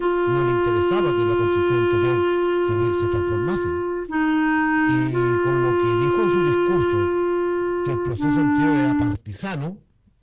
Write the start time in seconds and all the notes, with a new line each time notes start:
0.00 F4
4.08 D#4
5.11 F4
8.16 D4